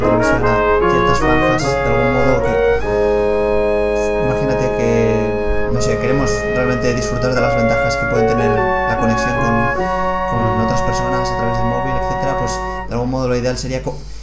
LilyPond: <<
  \new Staff \with { instrumentName = "trumpet" } { \time 4/4 \tempo 4 = 149 gis'8 ais'8 c''4 cis''4 dis''4 | f''2 fis''4 gis''4~ | gis''1~ | gis''2~ gis''16 dis''4.~ dis''16~ |
dis''2~ dis''16 f''4.~ f''16~ | f''16 fis''8 gis''8 a''4 gis''4.~ gis''16~ | gis''16 ais''2.~ ais''8.~ | ais''1 | }
  \new Staff \with { instrumentName = "horn" } { \time 4/4 dis'4 gis'2 ais'8 c''8 | cis''2. c''4~ | c''1~ | c''1~ |
c''2~ c''16 cis''4.~ cis''16~ | cis''1~ | cis''1~ | cis''1 | }
  \new Staff \with { instrumentName = "trombone" } { \time 4/4 c'8 cis'8 dis'4 f'4 fis'4 | gis'2 ais'4 dis'4~ | dis'1~ | dis'2~ dis'16 gis'4.~ gis'16~ |
gis'1~ | gis'16 fis'2. f'8.~ | f'16 fis'2.~ fis'8.~ | fis'1 | }
  \new Staff \with { instrumentName = "tuba" } { \time 4/4 gis2 f4 dis4 | cis4 cis'8 c'8 ais4 gis4~ | gis1~ | gis1~ |
gis2~ gis16 cis'4.~ cis'16~ | cis'16 a8 gis8 fis4 cis'4 cis8.~ | cis16 fis2.~ fis8.~ | fis1 | }
>>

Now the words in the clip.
televisión a ciertas franjas, de algún modo que... Imagínate que, no sé, queremos realmente disfrutar de las ventajas que pueden tener la conexión con, con mm. otras personas a través del móvil, etcétera, pues de algún modo lo ideal sería